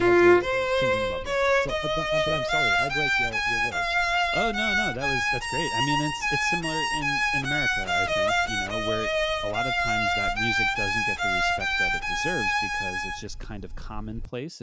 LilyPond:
\new Staff \with { instrumentName = "violin" } { \time 4/4 \tempo 4 = 145 f'4 c''2 cis''4 | dis''2 f''4 g''4 | gis''4 f''2 fis''4 | gis''4 ais''2 gis''4 |
ais''4 gis''4 fis''4 f''8 dis''8 | f''8 fis''8 dis''2 f''4~ | f''4 g''4 gis''4 f''4 | g''4 gis''2. | }